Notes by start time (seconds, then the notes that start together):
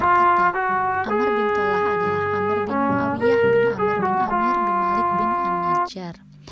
0.00 F4
0.54 F#4
1.09 G#4
2.68 C#4
3.19 A#4
3.78 G#4
4.01 F#4
4.30 F4